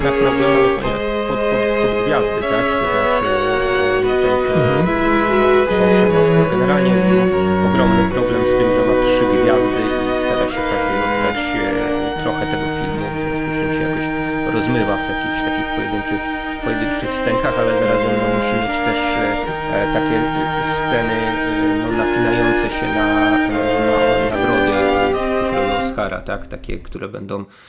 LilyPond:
<<
  \new Staff \with { instrumentName = "violin" } { \time 4/4 \tempo 4 = 74 cis''4 dis''2 e''4 | fis''4 dis''4 e''4 dis''8 cis''8~ | cis''2 b'2 | dis''4 f''4. fis''4. |
g''1~ | g''2 f''2 | g''2. gis''4 | g''4 f''4 g''8 f''8 dis''8 f''8 | }
  \new Staff \with { instrumentName = "violin" } { \time 4/4 gis'8 g'8 c''2 cis''4~ | cis''4 b'2.~ | b'4 ais'4 fis'2~ | fis'4 b'4 ais'2~ |
ais'1~ | ais'4 c''2 ais'4~ | ais'1~ | ais'4 c''4 g'2 | }
  \new Staff \with { instrumentName = "viola" } { \time 4/4 cis'4 gis'2. | fis'2 e'8 fis'8 gis'4 | fis'4. e'8 dis'2~ | dis'2 d'4 dis'4~ |
dis'1~ | dis'2. d'4 | dis'2. f'4 | dis'2 d'4 c'4 | }
  \new Staff \with { instrumentName = "cello" } { \time 4/4 ais4 gis2 cis'8 b8 | ais4 b8 ais8 gis4 fis8 e8 | fis4 fis,4 b,2 | b4 ais8 gis8 ais4 dis4~ |
dis2. dis'4~ | dis'8 d'8 c'8 ais8 gis4 ais4 | dis2 dis'4 d'4 | dis'4 a4 b4 c'4 | }
>>